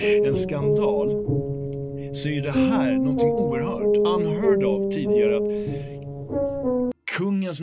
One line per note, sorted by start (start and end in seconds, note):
0.00 0.32 G#3
0.32 0.60 F#3
0.60 1.23 G#3
1.28 2.53 C#3
2.53 3.16 C4
3.16 3.79 A#3
3.79 4.42 G#3
4.42 5.04 G3
5.04 5.66 G#3
5.66 6.29 C#3
6.32 6.63 C#4
6.63 6.92 B3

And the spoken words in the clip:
en skandal, så är det här någonting oerhört, unheard of tidigare att kungens